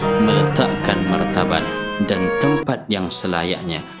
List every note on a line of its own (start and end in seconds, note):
0.00 0.26 D#3
0.00 0.25 G3
0.00 0.52 A#3
0.00 0.50 D#4
0.26 0.52 D3
0.26 0.53 F3
0.50 0.79 D#3
0.50 0.80 G3
0.50 2.10 D#4
0.50 1.55 A#4
0.80 1.06 F3
0.80 1.06 G#3
1.06 1.32 G3
1.06 1.32 A#3
1.32 1.57 D#3
1.32 1.57 G3
1.57 2.09 G#3
1.57 2.36 G#3
1.57 2.10 C5
2.09 2.62 A#3
2.09 2.63 A#4
2.09 2.63 C#5
2.39 2.63 E4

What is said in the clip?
meletakkan martabat dan tempat yang selayaknya